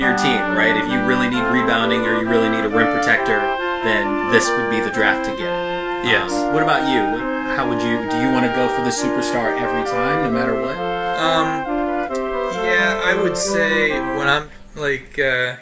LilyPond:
<<
  \new Staff \with { instrumentName = "flute" } { \time 4/4 \tempo 4 = 134 g'4 a'4 b'4 c''4 | d''4 e''4 f''4 g''4 | a''2 g''2 | a''2 f''4 g''4 |
gis''2 g''2 | gis''4 g''4 f''4 e''4 | f''4 g''4 f''4 e''4 | f''8 e''8 d''2 c''4 | }
  \new Staff \with { instrumentName = "oboe" } { \time 4/4 d'2 g'4 f'8 e'8 | d'4 g'4 d''4 c''4~ | c''4 d''2 c''4~ | c''2 ais'2 |
c''4 ais'2.~ | ais'4. c''8 d''4 c''4~ | c''2~ c''8 b'8 c''4~ | c''2 b'4 g'4 | }
  \new Staff \with { instrumentName = "clarinet" } { \time 4/4 b4 d'2 c'4 | g'8 f'8 e'4 a'4 g'4 | f'2. e'4 | f'2. dis'4~ |
dis'4 f'4 dis'4 g'4 | f'4 g'2. | a'4 e'4 f'4 g'4 | a'2 g'8 f'8 e'4 | }
  \new Staff \with { instrumentName = "bassoon" } { \time 4/4 g4 fis4 g4 a4 | b4 c'4 d'4 e'4 | f'8 e'8 d'8 c'8 ais4 c'4 | f4 f'4 d'4 dis'4 |
c'4 d'4 dis'2 | d'4 dis'4 b4 c'4 | f4 c'4 d'4 c'8 b8 | a8 g8 f4 g4 c4 | }
>>